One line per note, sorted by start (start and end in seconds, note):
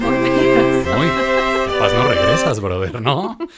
0.00 0.85 C3
0.00 0.84 E4
0.00 0.83 G4
0.00 0.83 C5
0.83 1.70 C4
0.83 2.51 G4
0.83 1.67 C5
0.83 1.68 E5
1.67 2.13 B3
1.67 2.51 D5
2.13 2.51 C4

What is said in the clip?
Muy peligroso. Muy. Capaz no regresas, brother, ¿no?